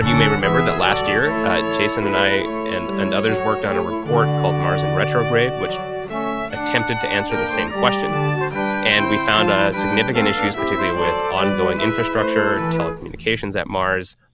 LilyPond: <<
  \new Staff \with { instrumentName = "violin" } { \time 4/4 \tempo 4 = 148 fis''4 e''4 d''4 cis''4~ | cis''4 b'4 cis''2~ | cis''2 d''2~ | d''2. e''4 |
fis''2 g''4 ais''4 | a''4 g''2 a''4 | g''4 f''4 e''4 d''4~ | d''4 e''4 c''4 b'4 | }
  \new Staff \with { instrumentName = "trumpet" } { \time 4/4 a'4 gis'4 a'2~ | a'4 b'4 a'2~ | a'1~ | a'1~ |
a'2 ais'8 c''8 d''4~ | d''8. c''16 b'4 c''2 | b'4 a'4 g'8 c''4. | b'2~ b'8 a'4 gis'8 | }
  \new Staff \with { instrumentName = "saxophone" } { \time 4/4 cis'4 b4 fis'4 e'4~ | e'1 | fis'4 g'8 e'8 fis'2~ | fis'2. cis'4 |
d'2. g'4~ | g'8 fis'8 d'4 e'4 f'8 e'8 | d'4 c'8 d'8 e'4 a'4 | g'8 fis'8 e'2. | }
  \new Staff \with { instrumentName = "double bass" } { \time 4/4 d4 e4 fis8 gis8 a4~ | a4 gis4 a4 g4 | fis4 a4 d2~ | d2 fis4 a4 |
d'2 ais8 a8 g4 | d4 g4 c'4 f4 | g4 a8 b8 c'4 fis4 | g4 gis4 a4 e4 | }
>>